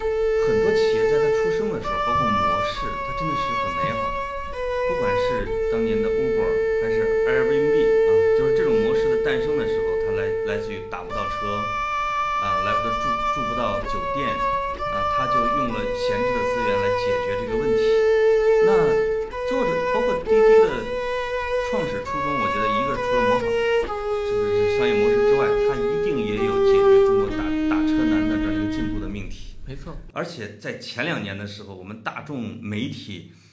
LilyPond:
\new Staff \with { instrumentName = "viola" } { \time 4/4 \tempo 4 = 66 a'2 d''4 cis''4~ | cis''4 b'4 a'2~ | a'1~ | a'16 d''2. cis''8.~ |
cis''16 d''4 b'2 a'8.~ | a'4~ a'16 b'4 a'8 b'4~ b'16~ | b'16 cis''4 b'8 ais'8 gis'4.~ gis'16~ | gis'4 g'4 dis'2 | }